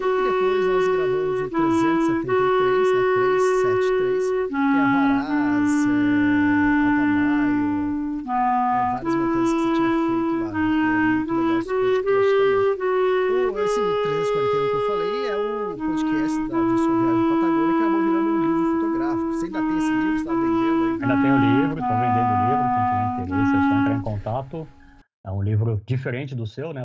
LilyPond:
\new Staff \with { instrumentName = "clarinet" } { \time 4/4 \tempo 4 = 80 fis'2 e'4 fis'4~ | fis'2 cis'4 d'4~ | d'2. b4 | e'2 dis'4 e'8 fis'8 |
g'4 fis'4 gis'2~ | gis'4 dis'4 e'2~ | e'2 dis'4 e'4 | cis'4 b2 cis'4 | }